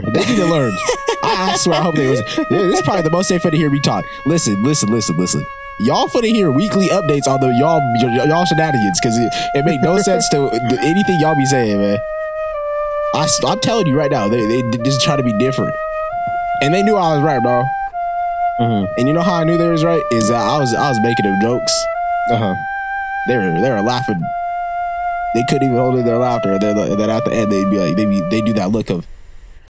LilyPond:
\new Staff \with { instrumentName = "flute" } { \time 4/4 \tempo 4 = 67 dis''4 cis''4 dis''2 | cis''2. dis''4 | f''4 g''4 f''2 | g''4 dis''4 d''4 c''4~ |
c''8 d''8 dis''4 f''4 g''4 | f''4 dis''4 d''4 g''4 | e''8 f''8 g''2 f''4~ | f''4 e''4 d''2 | }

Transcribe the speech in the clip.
They need to learn. I, I swear, I hope they was. This is probably the most safe for to hear me talk. Listen, listen, listen, listen. Y'all for to hear weekly updates on the y'all y'all shenanigans because it, it make no sense to anything y'all be saying, man. I, I'm telling you right now, they they just try to be different, and they knew I was right, bro. Mm-hmm. And you know how I knew they was right is that I was I was making them jokes. Uh huh. They were they were laughing. They couldn't even hold in their laughter. Then then at the end they'd be like they be they do that look of,